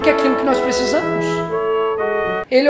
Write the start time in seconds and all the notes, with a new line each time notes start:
0.00 A3 C#4 E4 A4
0.49 G#3 B3 E5
0.76 F#4
0.98 E3 E4 G#4
1.48 A3 A4 C#5
1.97 G#3 F#4 D#5
2.25 F#3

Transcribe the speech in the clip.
que aquilo que nós precisamos. Ele